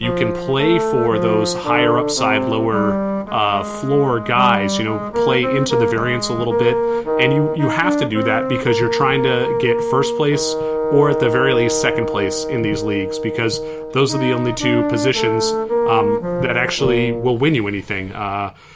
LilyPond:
\new Staff \with { instrumentName = "bassoon" } { \time 4/4 \tempo 4 = 111 f4 a4 f4 d4 | c4 g4 gis2 | g4 gis8 ais8 c'8 ais8 gis4 | ais4 dis4 dis'8 d'8 c'4 |
ais2. dis4~ | dis1~ | dis2 dis'4 d'4 | a4 ais4 f4 ais,4 | }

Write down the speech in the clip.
You can play for those higher upside lower uh, floor guys, you know, play into the variance a little bit, and you you have to do that because you're trying to get first place or at the very least second place in these leagues because those are the only two positions um, that actually will win you anything. Uh,